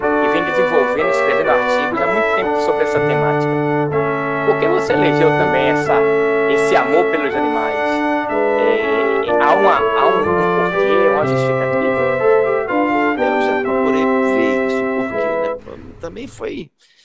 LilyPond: <<
  \new Staff \with { instrumentName = "trumpet" } { \time 4/4 \tempo 4 = 123 d''2 e''4 d''4 | e''4 fis''2. | e''2 fis''2 | e''2. fis''4~ |
fis''4 e''2 d''4 | cis''4 d''2 e''4~ | e''2 f''4 g''4 | e''1 | }
  \new Staff \with { instrumentName = "horn" } { \time 4/4 a'4 b'4 cis''4 b'4 | a'1~ | a'1~ | a'1~ |
a'4 b'4 a'8 g'8 f'8 g'8 | a'2 b'4 c''4~ | c''2 b'8 a'8 g'4~ | g'2. b'4 | }
  \new Staff \with { instrumentName = "trombone" } { \time 4/4 fis'2 g'4 fis'4 | e'4 d'2. | cis'2 d'2 | cis'2. d'4~ |
d'2 cis'4 d'4 | e'4 f'4 g'2~ | g'4 a'8 g'8 f'4 d'4 | c'2. e'4 | }
  \new Staff \with { instrumentName = "tuba" } { \time 4/4 d'4 b4 ais4 b4 | cis'4 d'4 d2 | a2 d4 fis8 d8 | a2. d'4~ |
d'4 gis4 a4 ais4 | a8 g8 f4 g4 c4 | c'8 b8 a4 d'4 b4 | c'2. gis4 | }
>>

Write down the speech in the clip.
e vem desenvolvendo, escrevendo artigos há muito tempo sobre essa temática. Por que você elegeu também essa, esse amor pelos animais? É, é há uma, há um, um porquê, uma justificativa? Eu já procurei ver isso, porquê, né? Também foi.